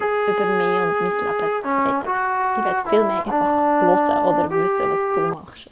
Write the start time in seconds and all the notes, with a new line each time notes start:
0.00 G#4
1.63 C#4
2.05 F#4
2.85 E4
3.30 D4
4.50 G4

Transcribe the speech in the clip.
über mich und mein Leben zu reden. Ich will viel mehr einfach hören oder wissen, was du machst.